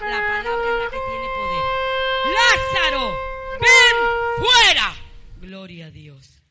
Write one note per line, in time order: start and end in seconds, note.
0.00 0.44 G#4
0.44 0.89 A#4
0.91 3.59 C5
3.59 4.49 A#4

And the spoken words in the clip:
La palabra es la que tiene poder. Lázaro, ven fuera. Gloria a Dios.